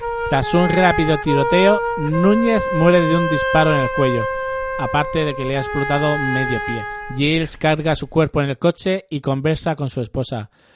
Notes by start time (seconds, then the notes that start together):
0.00 A#4
0.41 G#4
1.26 A#4
2.11 C5
5.53 G#4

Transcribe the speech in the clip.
Tras un rápido tiroteo, Núñez muere de un disparo en el cuello aparte de que le ha explotado medio pie. Giles carga su cuerpo en el coche y conversa con su esposa.